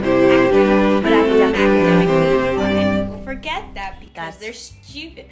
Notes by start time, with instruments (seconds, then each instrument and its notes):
0.00 cello C3, viola E4, violin G4 C5
0.50 cello G3, viola D4, violin B4
1.02 cello A3, viola C4, violin E4 A4
1.27 violin F#4
1.54 cello G3, viola D4, violin G4 B4
1.80 cello F3
2.05 cello E3, viola C4, violin C5
2.33 cello C3
2.56 cello G2, violin D5